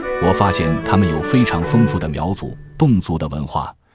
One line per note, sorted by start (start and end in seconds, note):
0.00 0.22 B3
0.00 0.41 F#4
0.00 0.81 B4
0.00 0.82 D5
0.22 0.42 A3
0.41 0.60 G#3
0.41 1.19 E4
0.60 0.81 E3
0.82 1.03 A3
0.82 2.04 A4
0.82 1.21 C#5
1.03 1.21 G#3
1.19 1.62 F#3
1.19 1.39 D4
1.19 1.61 D5
1.41 1.62 E4
1.61 2.05 D3
1.61 2.02 F#4
1.61 2.01 B4